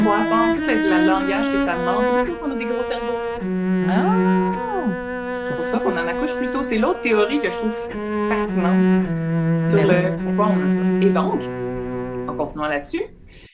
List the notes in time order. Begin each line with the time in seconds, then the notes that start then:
0.00 E4
0.57 D#4
1.13 C#4
1.69 B3
2.27 A#3
3.40 F#3
4.54 B3
6.76 A#3
7.93 G#3
8.48 F#3
9.05 E3
10.18 F#3
11.31 B2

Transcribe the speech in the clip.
croissance, tout le langage que ça demande, c'est pour ça qu'on a des gros cerveaux. Ah! C'est pour fou. ça qu'on en accouche plus tôt. C'est l'autre théorie que je trouve fascinante sur Ben le pourquoi on a ça. Et donc, en continuant là-dessus,